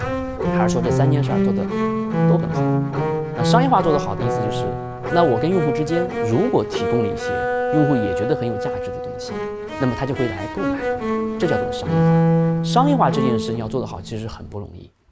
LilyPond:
\new Staff \with { instrumentName = "double bass" } { \time 4/4 \tempo 4 = 142 c'4 f4 c4 g4 | a4 e4 cis4 dis4 | e4 fis4 b,2 | b4 ais4 b8 ais8 gis4 |
ais4 b2.~ | b2 gis4 dis'4 | e'8 dis'8 cis'8 b8 a4 b4 | e2. a4 | }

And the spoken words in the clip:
还是说这三件事儿做的都很好？那商业化做得好的意思就是，那我跟用户之间如果提供了一些用户也觉得很有价值的东西，那么他就会来购买。这叫做商业化。商业化这件事情要做得好，其实很不容易，